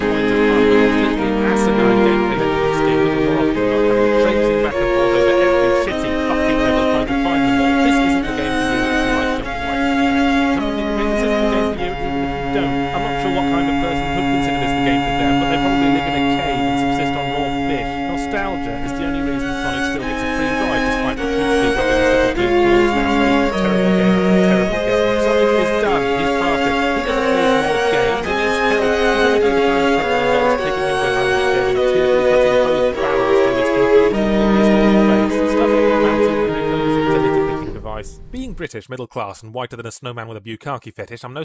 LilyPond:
<<
  \new Staff \with { instrumentName = "violin" } { \time 4/4 \tempo 4 = 51 gis'4 ais'2 c''4 | cis''4 dis''4 f''4 fis''4 | f''4 dis''4 f''2~ | f''1~ |
f''8 fis''8 gis''4 fis''4 f''4 | dis''2 f''4 fis''4 | gis''8 fis''8 f''4 fis''4 dis''4 | cis''4 dis''4 b'4 ais'4 | }
  \new Staff \with { instrumentName = "violin" } { \time 4/4 dis'4. f'8 g'4 gis'4 | ais'4 gis'2.~ | gis'1~ | gis'1~ |
gis'2 ais'8 c''8 cis''4~ | cis''4 c''4 cis''2 | dis''4 cis''2 b'4 | ais'8 gis'8 ais'4 gis'4. g'8 | }
  \new Staff \with { instrumentName = "viola" } { \time 4/4 c'4 ais4 dis'2 | f'4 dis'4 cis'4 dis'4 | cis'4. c'8 cis'2~ | cis'1~ |
cis'4 dis'4 cis'8 dis'8 f'8 cis'8 | ais'4 gis'2 ais'4 | gis'2 fis'2 | g'8 gis'8 dis'2. | }
  \new Staff \with { instrumentName = "cello" } { \time 4/4 gis4 g4 dis4 gis4 | ais4 c'4 cis'4 c'4 | cis'4 gis4 cis2~ | cis1 |
cis'4 c'4 ais4 gis4 | fis4 gis4 cis'4 c'8 ais8 | c'4 cis'8 b8 ais4 b4 | e'4 g4 gis4 dis4 | }
>>